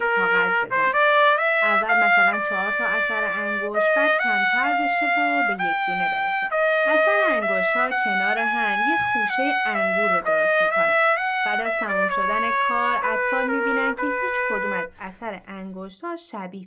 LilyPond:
\new Staff \with { instrumentName = "trumpet" } { \time 4/4 \tempo 4 = 129 ais'4. c''8 d''4 e''4 | f''4 d''2. | dis''4 fis''4 f''2 | g''2 dis''2 |
e''4 fis''4 gis''2 | fis''4 e''4 dis''4 e''4 | fis''4 e''8 d''8 cis''2 | b'4 ais'4 b'2 | }